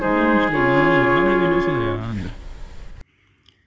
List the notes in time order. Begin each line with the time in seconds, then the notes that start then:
0.00 G#3 D#4 G#4 C5
0.52 C#3 F4 C#5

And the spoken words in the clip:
Grande Leandro. Maravilhoso Leandro.